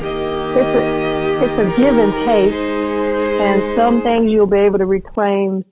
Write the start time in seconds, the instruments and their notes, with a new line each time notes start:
0.00 cello D#3, viola A#3, violin G4 D#5
1.67 viola D#4, violin A#4
2.49 cello G#3, violin G#4 C5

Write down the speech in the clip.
it's a it's a give and take, and some things you'll be able to reclaim,